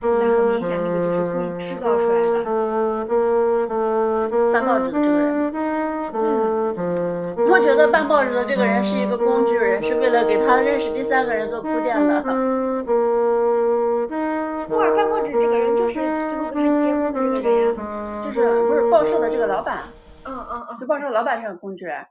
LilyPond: \new Staff \with { instrumentName = "bassoon" } { \time 4/4 \tempo 4 = 98 ais4 f2 ais4 | a4 ais4 a4 ais8 c'8 | d'4 dis'4 a4 f4 | ais4 gis4 g4 ais4 |
dis2. dis'8 d'8 | c'4 ais2 dis'4 | dis4 ais4 dis'4 d'4 | c'8 ais8 gis4 ais4 dis4 | }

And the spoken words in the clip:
但很明显那个就是故意制造出来的。办报纸的这个人吗？嗯，我觉得办报纸的这个人是一个工具人，是为了给他认识第三个人做铺垫的。布尔办报纸这个人就是最后跟他结婚的这个人呀，就是不是报社的这个老板？嗯嗯嗯，就报社老板是个工具人。